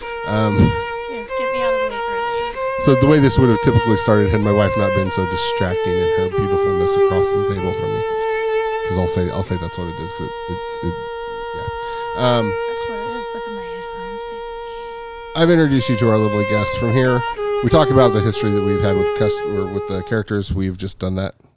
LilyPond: \new Staff \with { instrumentName = "violin" } { \time 4/4 \tempo 4 = 95 ais'2 c''4 ais'4 | c''4 ais'2 c''4 | ais'4 a'4 g'2 | a'2. ais'4~ |
ais'1~ | ais'1~ | ais'4 c''2 ais'8 gis'8 | g'4 gis'2. | }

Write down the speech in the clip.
Um, Yes, get me out of the way early. so the way this would have typically started had my wife not been so distracting in her beautifulness across the table from me, because I'll say I'll say that's what it is. 'cause it, it's it, yeah. Um, That's what it is. Look at my headphones, baby. I've introduced you to our lovely guests. From here, we talk about the history that we've had with cust- or with the characters. We've just done that